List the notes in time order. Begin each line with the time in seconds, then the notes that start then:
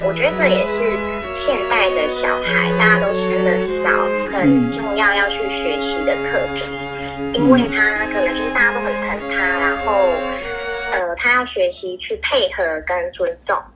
0.00 E3 G#4 B4 E5
0.30 F#3
0.59 G#3
1.22 A#3 F#4 C#5
1.85 B3 D#5
2.14 B4
2.44 F3 G#4 C#5
3.06 F#3 F#4 A4
3.65 G#3 G#4 C5
4.13 D#4
4.28 C#4 F5
6.11 C#3
7.34 C#4
7.67 F#5
7.95 C4 D#4 G#5
8.55 G#3 G#4 C5
9.18 C#4 C#5 F5
9.79 C4
10.41 A#3 A#4 F#5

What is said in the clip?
我觉得这也是现代的小孩大家都生的少，很重要要去学习的课题，嗯、因为他可能就是大家都很疼他，然后呃，他要学习去配合跟尊重